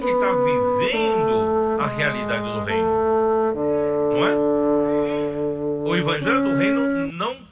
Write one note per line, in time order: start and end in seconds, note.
0.00 0.88 B3
0.91 1.79 A3
1.79 2.67 G#3
2.68 3.53 A3
3.53 6.18 D3
6.20 7.08 C#4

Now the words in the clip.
que estar vivendo a realidade do Reino, não é? O Evangelho do Reino não